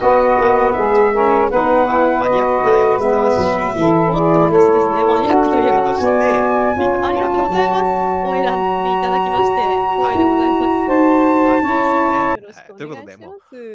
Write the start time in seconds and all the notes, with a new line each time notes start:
0.00 B3 F#4 D#5
0.38 A#3
0.72 G#3 G#4 E5
1.12 C#4 A#4
1.50 B3 D#4 B4 F#5
1.86 E4
2.23 F#4 D#5
2.63 A3
2.97 G#3 B3 E5
3.37 F#3
3.75 E3 E4 A4
4.12 G#4 D5
4.49 A3 A4 C#5
5.24 D4 F#4 F#5
5.61 C#4
5.97 B3 D5 G#5
6.72 C#4 F4 C#5
7.14 A5
7.48 F#3 F#4
8.25 A#5
9.36 F#4
10.14 E4
10.86 D#4 C5 A5
11.61 C#4 E4 C#5